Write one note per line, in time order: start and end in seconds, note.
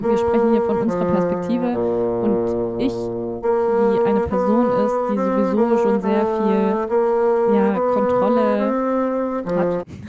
0.02 0.86 A#3
0.86 1.71 F3
1.71 3.42 A#2
3.42 4.27 A#3
4.29 5.15 B3
5.15 5.56 C4
5.56 5.98 A#3
6.02 6.88 A3
6.88 7.72 A#3
7.72 8.57 B3
8.57 9.43 C4
9.44 9.83 F3